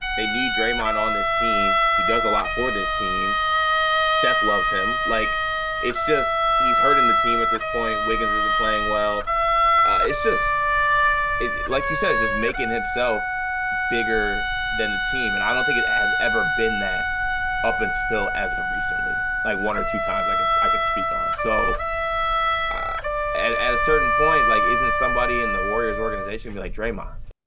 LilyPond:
\new Staff \with { instrumentName = "oboe" } { \time 4/4 \tempo 4 = 73 fis''4 e''2 dis''4~ | dis''2.~ dis''16 e''8.~ | e''4~ e''16 dis''2 e''8.~ | e''16 d''2 cis''4 fis''8.~ |
fis''1~ | fis''1 | e''2 d''8 e''4. | d''1 | }